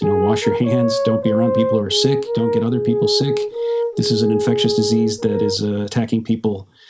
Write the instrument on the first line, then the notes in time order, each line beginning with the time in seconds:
horn
0.01 G#4
0.41 A#4
0.63 C#5
1.22 C5
1.87 G#4
2.25 A#4
2.68 G#4
3.52 A#4
3.92 G#4
5.18 A#4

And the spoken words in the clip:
You know wash your hands don't be around people who are sick don't get other people sick. This is an infectious disease that is uh, attacking people